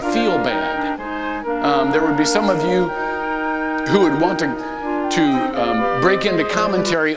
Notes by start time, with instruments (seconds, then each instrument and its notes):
0.00 bassoon D4, clarinet F4, oboe A#4, flute F5
0.12 oboe C5
0.25 oboe A#4
0.45 clarinet D#4, bassoon D#4, flute G5
0.74 clarinet D4
0.97 bassoon G#3, clarinet D#4, oboe C5, flute G#5
1.43 bassoon A#3, clarinet D4, oboe A#4, flute F5
2.87 clarinet D#4, flute G5
2.94 bassoon D#4
4.58 flute G#5
4.80 bassoon D4, clarinet F4
5.03 flute G5
5.25 bassoon C4, clarinet D#4, oboe D#5
5.52 clarinet G#4, oboe D5, flute F5
5.77 bassoon B3, clarinet G4
6.00 bassoon C4, flute D#5
6.24 bassoon G#3, clarinet G#4, oboe C5
6.49 bassoon F3, flute D5
6.74 bassoon G3, clarinet G4, oboe B4
6.83 clarinet F4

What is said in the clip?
feel bad. Um, there would be some of you who would want to, to um, break into commentary